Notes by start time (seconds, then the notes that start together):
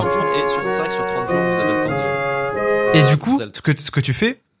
0.00 C#4 F4 G#4 C#5
0.62 F#3 F#4 A#4
1.26 F3 C5 D#5
1.59 D#3
1.88 C#3 G#4 C#5 F5
2.53 G#3 C5 D#5
2.85 F#4